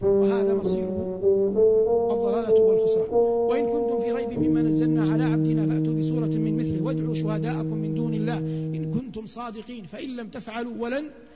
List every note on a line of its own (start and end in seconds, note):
0.01 0.63 G3
0.63 1.21 F#3
1.21 1.52 G3
1.55 1.86 A3
1.86 2.46 A#3
2.46 3.08 A3
3.11 4.35 A#3
4.36 8.99 D#3